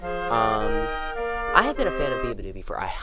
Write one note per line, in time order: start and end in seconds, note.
0.00 0.58 F3
0.00 0.59 G#4
0.00 0.32 C5
0.00 0.58 F5
0.33 0.59 D5
0.58 1.15 D#3
0.58 1.46 A#4
0.58 1.15 D#5
0.58 1.15 G5
1.15 1.73 A#3
1.15 1.73 D5
1.15 1.73 F5
1.46 1.74 G#4
1.74 2.32 C4
1.74 2.32 G4
1.74 2.32 C5
1.74 2.32 D#5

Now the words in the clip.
Um, I have been a fan of Beabadoobee for a